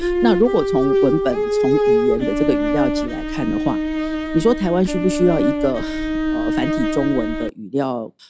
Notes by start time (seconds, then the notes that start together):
0.00 F4
0.44 G4
1.32 G#4
2.19 D4
3.07 D#4
4.86 D4
5.74 D#4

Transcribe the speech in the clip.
那如果从文本、从语言的这个语料集来看的话，你说台湾需不需要一个呃繁体中文的语料？